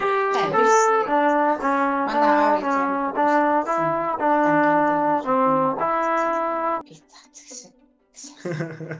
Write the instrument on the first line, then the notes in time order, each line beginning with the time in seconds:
trombone
0.00 G4
0.53 A4
1.06 D4
1.61 C#4
2.11 D4
2.61 C#4
3.16 D4
3.66 E4
4.19 D4
5.23 C4
5.79 E4